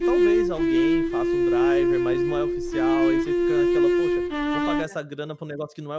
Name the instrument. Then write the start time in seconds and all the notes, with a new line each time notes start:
viola
0.00 F4
0.57 E4
1.10 F4
2.71 E4
3.26 F4
4.30 D4